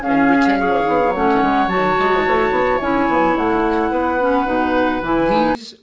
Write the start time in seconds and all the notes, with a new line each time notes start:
0.00 C#4 G#4 F5
0.58 G#4 C#5
0.88 B3
1.14 A3 C#4 F#5
1.42 G#3
1.67 F#3 F#4 A5
1.98 G#3
2.27 A3
2.50 B3
2.80 C#4 E4 G#5
3.08 B3
3.36 A3 F#5
3.90 B3 B4
4.20 C#4
4.45 B2 D#4
5.02 E3 E4 G#5
5.30 D#4